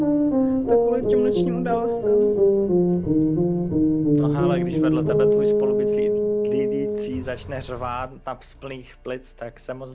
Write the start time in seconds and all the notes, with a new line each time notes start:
0.00 D4
0.31 C4
0.67 A#3
1.03 G#3
1.34 F3
1.69 A#3
2.02 G#3
2.36 G3
2.68 F3
3.06 D#3
3.35 F3
3.70 D#3
4.03 D3
4.38 F3
4.71 D#3
5.05 G#3